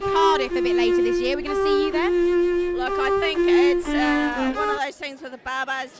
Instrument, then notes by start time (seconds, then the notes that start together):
viola
0.00 G4
0.49 F4
1.46 G4
1.91 F4
2.86 G4
3.34 F4
3.85 D4
4.33 C4
4.54 G#4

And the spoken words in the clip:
Cardiff a bit later this year. We're going to see you there. Look, I think it's uh, one of those things with the Barbars.